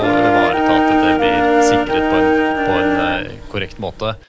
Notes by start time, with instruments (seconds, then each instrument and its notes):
0.00 bassoon D4, cello F4, clarinet A#4, flute F5
0.51 bassoon D#4, cello D#4, flute G5
1.17 bassoon A#3, cello D4, flute F5
1.87 bassoon D#3, cello D#4, flute G5
2.55 cello D4